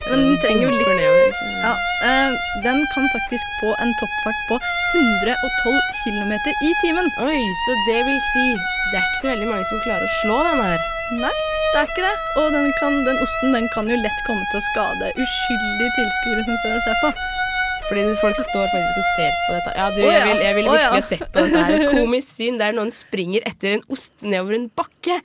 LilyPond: \new Staff \with { instrumentName = "violin" } { \time 4/4 \tempo 4 = 91 dis''4 cis''8 c''8 f''2 | g''4 gis''2 f''4 | fis''4 gis''2 ais''4 | gis''4 fis''4 e''2~ |
e''4 dis''4 e''2~ | e''4 gis''2 fis''4~ | fis''4 f''4 fis''4 dis''4 | f''2 dis''2 | }